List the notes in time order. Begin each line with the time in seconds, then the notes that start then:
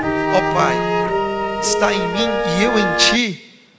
0.00 D#3 G4 D#5 A#5
0.54 F3 G#4
1.07 G3 A#4
1.63 G#3
2.11 A#3 D5 G#5
2.65 F4